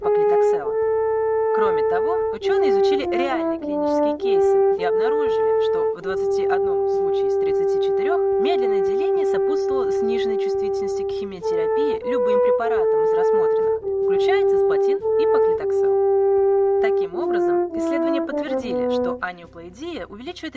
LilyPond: \new Staff \with { instrumentName = "horn" } { \time 4/4 \tempo 4 = 100 gis'4 a'2. | g'4 f'8 e'8 d'4 g'4 | a'2 g'2~ | g'1~ |
g'2. a'4 | b'4 a'2 g'4~ | g'4 a'4 g'2~ | g'8 f'4 e'4 d'16 c'16 b4 | }